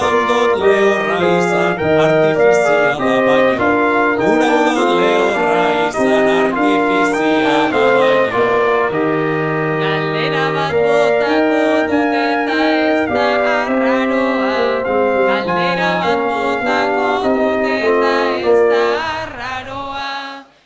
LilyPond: <<
  \new Staff \with { instrumentName = "trumpet" } { \time 4/4 \tempo 4 = 101 d''4 dis''4 f''4 g''4 | f''4 dis''4 f''4 g''4 | f''2 dis''4 f''4 | g''4 f''8 dis''8 d''4 dis''4~ |
dis''2 f''4 g''4 | gis''4 g''4 f''4 e''4~ | e''4 f''4 gis''4 f''4~ | f''4 dis''2 d''4 | }
  \new Staff \with { instrumentName = "horn" } { \time 4/4 ais'2 c''8 d''8 dis''4 | d''4 c''4 ais'2 | a'4 ais'4 g'4 ais'4~ | ais'4 c''4 ais'2~ |
ais'2 d''4 dis''4 | f''4 dis''4 d''4 c''4~ | c''2. ais'8 gis'8 | g'2 f'2 | }
  \new Staff \with { instrumentName = "trombone" } { \time 4/4 f'4 g'4 gis'4 ais'4~ | ais'8 gis'8 g'4 f'4 dis'8 d'8 | c'4 d'4 dis'4 f'4 | dis'8 d'8 c'4 f'4 g'4~ |
g'2 ais'2~ | ais'2 g'2~ | g'4 c'4 f'8 dis'8 cis'4 | d'4 dis'4 c'4 ais4 | }
  \new Staff \with { instrumentName = "tuba" } { \time 4/4 ais4 g4 f4 dis4 | ais4 c'4 d'4 dis'4 | f'4 ais4 c'4 d'4 | dis'4 a4 ais4 dis4~ |
dis2 ais4 dis'4 | d'4 dis'4 b4 c'4~ | c'8 ais8 gis8 g8 f4 ais4 | b4 c'4 a4 ais4 | }
>>